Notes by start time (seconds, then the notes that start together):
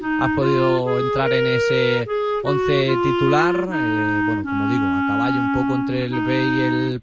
0.00 D#4
0.39 F4
0.84 G#4
1.22 A#4
2.06 G#4
2.43 F#4
2.85 F4
3.68 D#4
4.43 C#4
6.10 D#4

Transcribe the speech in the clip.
has podido entrar en ese once titular, eh, bueno, como digo, a caballo un poco entre el B y el